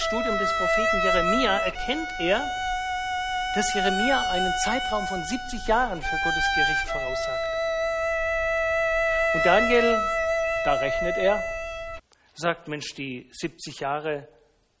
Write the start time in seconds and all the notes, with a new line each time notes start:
0.00 E5
1.75 F#5
6.01 G5
6.87 E5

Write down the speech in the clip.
Studium des Propheten Jeremia, erkennt er, dass Jeremia einen Zeitraum von 70 Jahren für Gottes Gericht voraussagt. Und Daniel, da rechnet er, sagt, Mensch, die 70 Jahre,